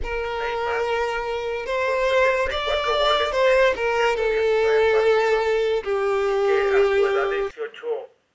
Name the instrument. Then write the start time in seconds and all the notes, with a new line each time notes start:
violin
0.03 A#4
1.66 C5
2.50 D5
3.32 C5
3.76 A#4
4.16 A4
5.83 G4